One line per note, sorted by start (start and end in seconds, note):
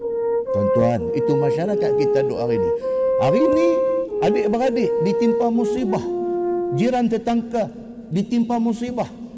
0.00 0.45 A#4
0.45 0.92 C5
0.97 1.61 A#4
1.61 2.32 G#4
2.35 2.80 A#4
2.80 4.08 C5
4.08 4.55 G#4
4.61 5.54 A#4
5.54 5.78 G#4
5.80 6.00 F#4
6.00 6.94 F4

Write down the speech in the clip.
Tuan-tuan, itu masyarakat kita duk hari ini. Hari ini adik-beradik ditimpa musibah. Jiran tetangga ditimpa musibah.